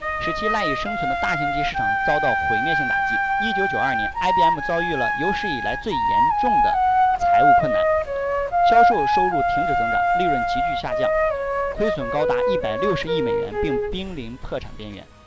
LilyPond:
\new Staff \with { instrumentName = "flute" } { \time 4/4 \tempo 4 = 138 dis''2 f''2 | g''1~ | g''4. ais''4 gis''4.~ | gis''4. ais''4 gis''4 fis''8~ |
fis''8 f''4 dis''4 cis''4 f''8~ | f''8 gis''4 f''2~ f''8~ | f''4 dis''4 cis''4 dis''8 cis''8 | b'4 cis''4 ais'4 gis'4 | }